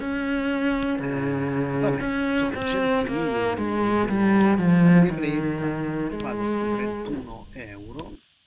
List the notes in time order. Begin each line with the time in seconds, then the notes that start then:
0.00 C#4
0.99 C#3
2.00 C#4
2.55 C4
3.07 A#3
3.57 G#3
4.08 G3
4.58 F3
5.09 D#3
6.10 G#3